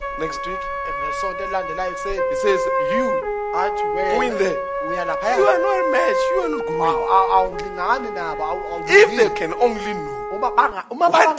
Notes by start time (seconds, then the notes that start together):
0.00 C#5
2.16 C5
3.21 G#4
4.30 C#5
5.36 C5
6.41 A#4
7.50 G#4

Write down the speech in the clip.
next week, ngesonto elilandelayo ekuseni he says, You, athi Go in there. you are not matched. You are not aw- awulingani nabo If they can only know uma banga- uma what